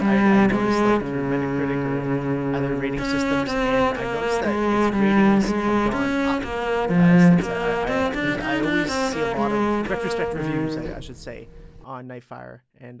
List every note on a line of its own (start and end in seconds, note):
0.00 0.49 G3
0.51 1.00 G#3
1.00 2.97 C#3
2.98 3.46 C#4
3.46 3.95 C4
3.95 4.44 A#3
4.44 4.92 G#3
4.92 5.41 G3
5.47 5.92 G#3
5.92 6.41 C#4
6.43 6.89 A#3
6.89 7.38 F3
7.42 7.87 A#3
7.87 8.12 C4
8.14 8.39 D4
8.41 8.63 D#4
8.63 8.88 D4
8.88 9.12 C4
9.12 9.36 A#3
9.36 9.85 G#3
9.86 10.35 A#3
10.35 10.85 D#3